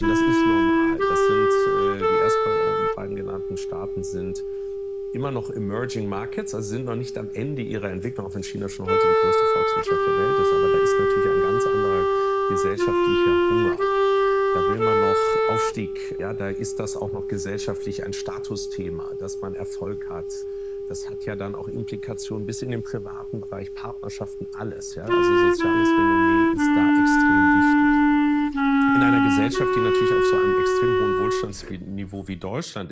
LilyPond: \new Staff \with { instrumentName = "clarinet" } { \time 4/4 \tempo 4 = 61 e'4 g'4 a'4 g'4~ | g'1~ | g'4 a'4 g'2~ | g'4 f'4 g'4 a'4 |
g'1~ | g'1~ | g'4. f'8 e'4 d'4~ | d'4 cis'4 fis'2 | }